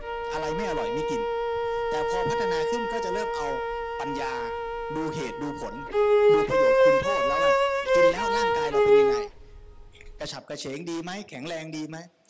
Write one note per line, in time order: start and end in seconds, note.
0.00 5.89 A#4
5.92 6.48 G#4
6.49 7.02 C5
7.02 7.85 C#5
7.85 8.13 C5
8.16 8.70 A#4
8.70 9.27 G#4